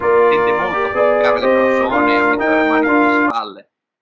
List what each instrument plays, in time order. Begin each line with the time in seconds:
0.00 tuba A#3, trombone F4, horn A#4, trumpet D5
0.72 trombone G4
0.94 tuba B3, trombone G#4, horn D5
1.41 tuba C4, trombone G4, horn C5, trumpet D#5
1.89 tuba D4, trombone F4, horn A#4, trumpet F5
2.38 trombone D#4, tuba D#4, trumpet G5
2.82 tuba D4, trombone F4, trumpet F5